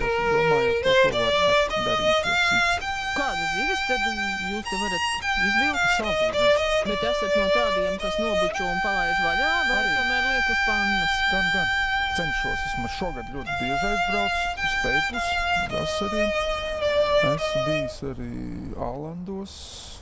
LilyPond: \new Staff \with { instrumentName = "violin" } { \time 4/4 \tempo 4 = 107 ais'4. c''8 d''4 dis''4 | f''4 g''2.~ | g''16 ais''4 g''4 f''8 dis''8 d''8 dis''16~ | dis''16 d''2 dis''4 g''8.~ |
g''1~ | g''1 | f''2 g''4 f''4 | dis''2 d''4 dis''4 | }